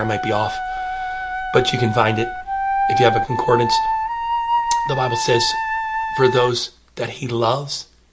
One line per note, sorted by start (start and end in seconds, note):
0.00 2.43 F#5
2.44 3.25 G5
3.28 4.07 A5
4.07 4.88 A#5
4.88 6.49 A5